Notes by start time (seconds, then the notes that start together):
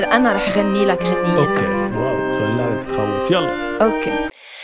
0.00 B3 D4 D5 G5
0.23 F5
0.47 C4 D#4 D#5
0.73 G4 C5
0.98 F3 G#4 D5
1.21 D4
1.42 G3 G4 B4
1.67 F4
1.89 C3 D#4 G4 C5
2.84 C4 G4 C5 D#5
3.31 D4 F4 F5
3.58 A#4
3.83 D#4 G5
4.05 D4